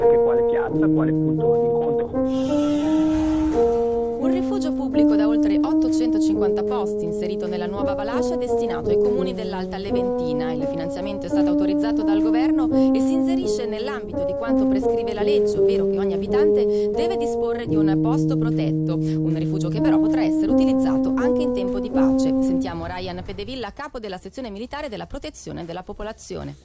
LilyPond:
\new Staff \with { instrumentName = "tuba" } { \time 4/4 \tempo 4 = 85 ais4 dis4 ais4 c'8 d'8 | dis'4 ais4 c'4 d'4 | dis'4 gis2 cis'8 b8 | ais8 gis8 fis4 b4 cis'4 |
d'4 dis'4 c'4 gis4 | cis'8 c'8 ais8 gis8 g4 gis4 | ais4 dis2. | dis'4 c'4 b4 c'4 | }